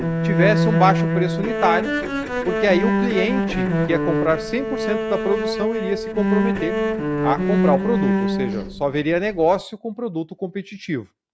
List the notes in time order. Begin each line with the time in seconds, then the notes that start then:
0.00 E3
1.45 A3
1.84 D4
2.06 C#4
2.27 B3
2.46 A3
2.69 G3
3.11 A3
3.27 G3
3.53 F#3
3.70 E3
3.88 D3
4.31 A3
6.14 G3
6.58 A3
6.98 D3
7.37 F#3
7.77 G3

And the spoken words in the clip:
tivesse um baixo preço unitário, porque aí o cliente que ia comprar 100% da produção iria se comprometer a comprar o produto, ou seja, só haveria negócio com produto competitivo.